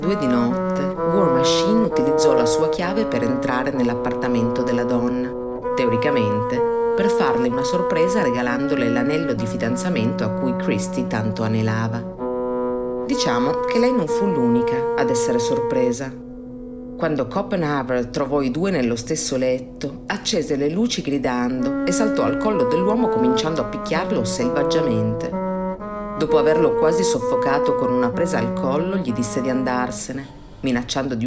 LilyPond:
\new Staff \with { instrumentName = "bassoon" } { \time 4/4 \tempo 4 = 64 gis8 fis8 e4 dis4 cis4 | b,2 b4 ais4 | b4 cis'4 fis2~ | fis4 b,4 b4 ais4~ |
ais4 b2.~ | b2. cis'4 | b8 a8 gis8 fis8 e4 fis8 gis8 | ais4 b4 fis4 gis4 | }